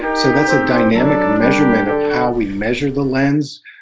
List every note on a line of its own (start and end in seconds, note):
0.00 0.46 D#4
0.00 0.94 D#4
0.00 0.92 G4
0.00 0.46 A#4
0.46 0.93 C4
0.46 0.92 C5
0.93 1.39 F#3
0.93 2.31 D4
0.93 1.39 A4
0.93 1.39 D5
1.39 1.85 G3
1.39 2.08 G4
1.39 1.85 A#4
1.85 2.31 D3
1.85 2.30 A4
2.08 2.31 F#4